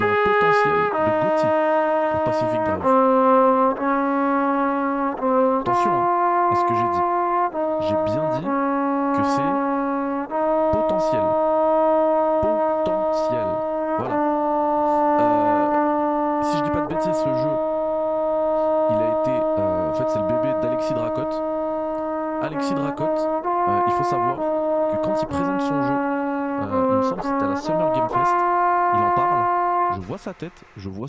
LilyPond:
\new Staff \with { instrumentName = "trombone" } { \time 4/4 \tempo 4 = 64 gis'4 dis'2 c'4 | cis'4. c'8 f'2 | dis'4 cis'2 dis'4~ | dis'2. d'4~ |
d'2 dis'2~ | dis'1 | cis'8 dis'8 f'4 dis'4 cis'4~ | cis'8 c'8 cis'8 dis'8 f'2 | }